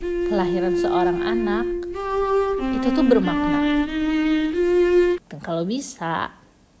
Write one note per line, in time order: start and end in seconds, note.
0.01 1.94 F4
1.94 2.58 G4
2.58 3.23 C4
3.24 3.87 D4
3.87 4.52 D#4
4.53 5.17 F4